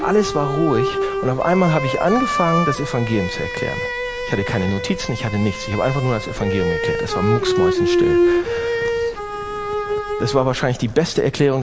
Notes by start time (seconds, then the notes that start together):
0.00 G4
1.40 C5
2.07 D5
2.74 B4
4.98 C5
6.39 A#4
7.08 G#4
7.41 F#4
7.75 F4
8.45 A#4
9.14 G#4